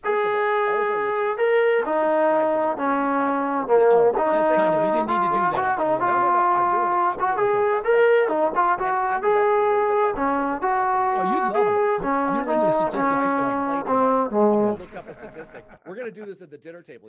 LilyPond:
\new Staff \with { instrumentName = "trombone" } { \time 4/4 \tempo 4 = 130 gis'2. ais'4 | dis'2 cis'2 | ais4 dis'2 f'4 | fis'8 dis'8 f'2~ f'8 fis'8 |
gis'4 ais'4 dis'8 f'8 fis'4 | gis'2 cis'4 fis'4~ | fis'4 gis'4 cis'4 dis'4 | cis'2 c'4 gis4 | }